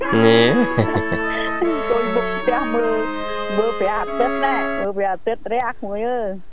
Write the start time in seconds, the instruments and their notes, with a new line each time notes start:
0.00 bassoon C#4, clarinet E4, oboe G#4, flute C#5
0.43 bassoon B3
0.82 bassoon A3, oboe A4
1.22 flute D#5
1.61 bassoon G#3, clarinet A4, oboe C#5, flute E5
2.03 bassoon F#3
2.42 bassoon G#3, clarinet D#4, flute D#5
2.82 oboe C5
3.24 clarinet G#4
4.06 bassoon C#4, oboe C#5, flute E5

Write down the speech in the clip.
នេះអង្គុយមុខផ្ទះមើលមើលព្រះអាទិត្យណាមើលព្រះអាទិត្យរះក្មួយអើយ